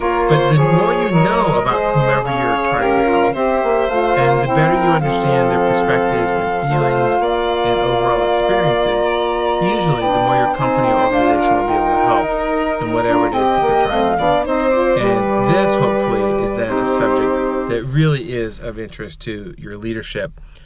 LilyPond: <<
  \new Staff \with { instrumentName = "flute" } { \time 4/4 \tempo 4 = 108 cis''2 dis''2 | f''2 e''4 f''4 | g''4 f''2.~ | f''1 |
ais''2 g''4 gis''8 g''8 | f''4 g''4 dis''4 ais''4 | g''4 f''4 dis''8 d''4.~ | d''2 c''2 | }
  \new Staff \with { instrumentName = "violin" } { \time 4/4 ais'8 c''8 cis''2 c''4 | cis''4 ais'4 c''2~ | c''8 ais'8 a'2. | c''4 d''2.~ |
d''2. c''4~ | c''8 ais'2.~ ais'8 | dis''4. d''8 c''4 b'4~ | b'2 g'2 | }
  \new Staff \with { instrumentName = "saxophone" } { \time 4/4 f'4 gis'4 ais'4 gis'4~ | gis'4 g'8 f'8 g'4 f'4 | e'4 c'2. | f'1~ |
f'2 d'4 dis'4 | f'2 dis'4. f'8 | g'4 c'8 d'8 dis'8 f'8 g'4~ | g'2 dis'2 | }
  \new Staff \with { instrumentName = "bassoon" } { \time 4/4 ais4 f4 fis4 gis4 | cis4 cis'4 c'8 ais8 a8 ais8 | c'4 f2. | a4 ais2.~ |
ais2 b4 c'4 | d'4 dis'2~ dis'8 d'8 | c'8 ais8 a8 b8 c'4 g4~ | g2 c'2 | }
>>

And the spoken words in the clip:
But the more you know about whomever you're trying to help, and the better you understand their perspectives and feelings and overall experiences, usually the more your company or organization will be able to help in whatever it is that they're trying to do. And this, hopefully, is then a subject that really is of interest to your leadership.